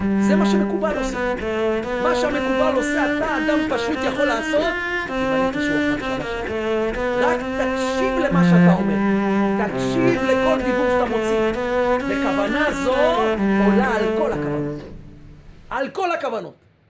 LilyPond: \new Staff \with { instrumentName = "cello" } { \time 4/4 \tempo 4 = 130 g2 c'8 b8 a4 | b4 c'4 d'4 dis'4 | ais8 c'8 d'8 dis'8 f'4 c'4 | d'4 c'8 ais8 a4 b4 |
c'2 f4 g4~ | g4 c4 c'4 b4 | a4 b4 cis'4 d'8 cis'8 | b8 a8 g4 a4 d4 | }